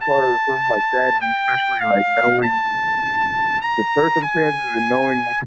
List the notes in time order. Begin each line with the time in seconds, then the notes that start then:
0.00 A5
1.21 G5
1.80 F5
2.42 A5
3.61 A#5
4.22 G#5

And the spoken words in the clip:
part of something like that, and especially like knowing the circumstances and knowing what the